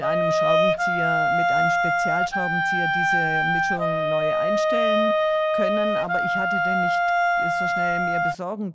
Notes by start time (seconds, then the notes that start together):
0.00 D#5
0.77 F5
2.31 G5
3.78 D#5
6.07 F5